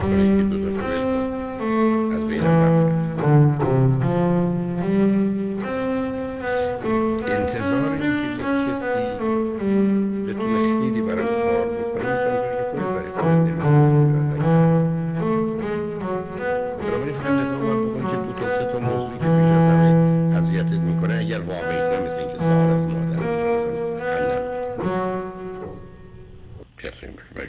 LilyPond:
\new Staff \with { instrumentName = "double bass" } { \time 4/4 \tempo 4 = 75 g4 c'4 a4 e4 | d8 c8 f4 g4 c'4 | b8 a8 b8 cis'8 d'8 cis'8 b8 a8 | g4 a4 ais4 b4 |
fis8 e8 d4 e4 a8 gis8 | fis8 b8 gis8 cis'8 a8 fis8 b8 b,8 | e2. b4 | e4 ais4 b4 fis4 | }